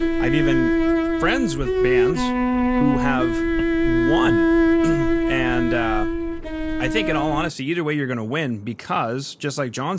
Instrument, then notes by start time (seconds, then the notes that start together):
viola
0.00 E4
1.64 F#4
2.13 B3
3.19 E4
6.44 D#4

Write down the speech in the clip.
I've even friends with bands who have won, and uh, I think, in all honesty, either way, you're going to win because, just like Jon